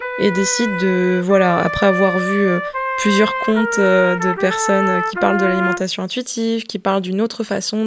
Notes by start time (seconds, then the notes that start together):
0.00 B4
1.29 D5
2.73 C5
3.55 A#4
4.19 A4
4.36 G4
4.49 A4
5.15 F4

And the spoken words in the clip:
et décide de, voilà, après avoir vu euh, plusieurs comptes euh, de personnes qui parlent de l'alimentation intuitive, qui parlent d'une autre façon